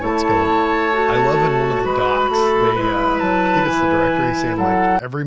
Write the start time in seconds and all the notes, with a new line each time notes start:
0.00 A3 E4 C#5 A5
0.92 F#4
1.84 G#3 B4 B5
2.28 A3 A4
2.75 G#3 E4 B4
3.19 F#3 A5
3.65 E3 G#5
4.56 F#3 A4 F#5